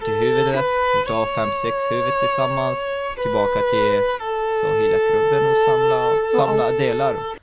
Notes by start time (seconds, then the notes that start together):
0.00 A4
0.55 B4
1.06 C#5
3.16 B4
4.19 A4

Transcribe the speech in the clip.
till huvudet och tar fem, sex huvud tillsammans tillbaka till så hela kroppen och samla, samla allt- delar och